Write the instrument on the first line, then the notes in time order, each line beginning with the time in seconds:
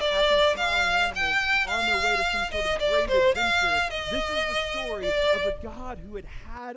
violin
0.00 D5
0.56 F5
1.15 G5
1.67 F5
2.51 D#5
2.79 D5
3.08 C5
3.34 F5
3.90 D#5
5.02 D5